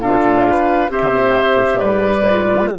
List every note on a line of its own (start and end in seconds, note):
0.00 0.89 D4
0.00 0.89 F4
0.00 0.45 A4
0.00 0.90 F5
0.49 0.91 B4
0.89 1.79 C4
0.89 2.23 G4
0.89 1.79 C5
0.89 1.79 E5
1.79 2.71 G3
1.79 2.68 B4
1.79 2.68 D5
2.29 2.71 F4